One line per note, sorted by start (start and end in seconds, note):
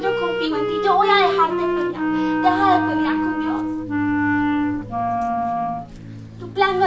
0.00 0.48 A#4
0.50 0.98 G#4
0.98 1.46 G4
1.46 1.94 F4
1.94 3.86 D#4
3.86 4.83 D4
4.89 5.85 A#3